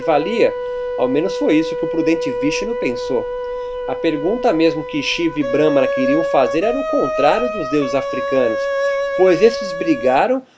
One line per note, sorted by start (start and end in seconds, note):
0.00 5.40 B4
5.41 6.61 C#5
6.61 7.80 D#5
7.80 10.19 C#5